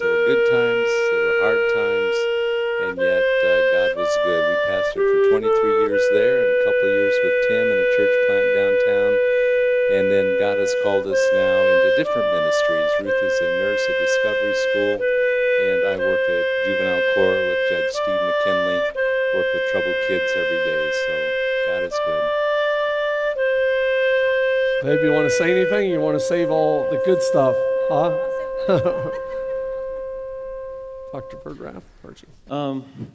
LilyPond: \new Staff \with { instrumentName = "clarinet" } { \time 4/4 \tempo 4 = 61 ais'2. c''4 | d''4 g'8 a'8 b'2~ | b'2.~ b'16 c''8.~ | c''16 d''4 c''2 b'8.~ |
b'16 c''2 d''4 c''8.~ | c''2~ c''16 d''4. c''16~ | c''4~ c''16 b'4 c''4.~ c''16~ | c''1 | }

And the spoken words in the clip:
There were good times, there were hard times, and yet uh, God was good. We pastored for 23 years there, and a couple of years with Tim in a church plant downtown. And then God has called us now into different ministries. Ruth is a nurse at Discovery School, and I work at Juvenile Court with Judge Steve McKinley work with troubled kids every day. So God is good. Babe, you want to say anything? You want to save all the good stuff, Dr. Berggraf, Margie. Um,